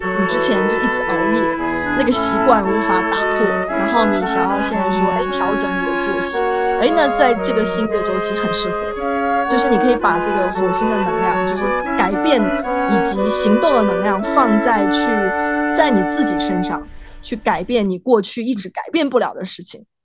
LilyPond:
<<
  \new Staff \with { instrumentName = "flute" } { \time 4/4 \tempo 4 = 114 cis''4 b'2. | a'4 cis''4 dis''4 e''4 | fis''8 gis''8 a''4 gis''2 | fis''4 f''4 dis''2~ |
dis''4 f''4 fis''4 gis''4 | a''2 gis''4 fis''8 e''8 | fis''4 d''2 e''4 | fis''1 | }
  \new Staff \with { instrumentName = "oboe" } { \time 4/4 a'2. gis'4 | e'4 a'2 gis'4 | a'8 b'8 cis''2.~ | cis''2. c''4~ |
c''4 cis''2 b'4 | a'8 b'8 cis''4 d''8 e''8 a'8 b'8 | cis''4 b'2 a'4~ | a'1 | }
  \new Staff \with { instrumentName = "clarinet" } { \time 4/4 fis'2 e'4. d'8 | cis'4 e'4 fis'4 e'8 d'8 | cis'4 fis'2 f'4 | fis'4 gis'4 ais'4 gis'4~ |
gis'2 cis'8 dis'8 f'4 | fis'2~ fis'8 e'8 d'4 | cis'4 fis'4 g'4 e'4 | d'1 | }
  \new Staff \with { instrumentName = "bassoon" } { \time 4/4 fis8 e8 dis8 b,8 e4 e,4 | a,4 a4 gis8 fis8 cis'8 b8 | a8 gis8 fis4 cis'2 | ais4 gis4 fis4 gis4~ |
gis4 cis'4 ais4 gis4 | fis8 gis8 a8 fis8 b8 cis'8 d'8 cis'8 | b8 ais8 b2 cis'4 | d'1 | }
>>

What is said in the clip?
你之前就一直熬夜，那个习惯无法打破，然后你想要现在说，哎，调整你的作息，哎，那在这个新月周期很适合，就是你可以把这个火星的能量，就是改变以及行动的能量放在去在你自己身上，去改变你过去一直改变不了的事情。